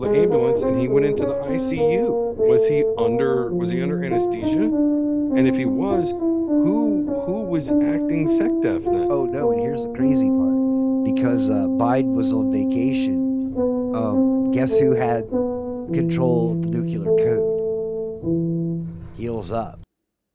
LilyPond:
\new Staff \with { instrumentName = "tuba" } { \time 4/4 \tempo 4 = 102 gis8 ais8 c'8 gis8 cis'8 c'8 ais4 | a4 ais4 f4 f'8 dis'8 | d'4 c'4 f'8 e'8 d'4 | cis'4 d'4 e'4 f'4 |
ais4 c'2.~ | c'2. b4 | c'4 a4 b4 e4~ | e4 a2 e4 | }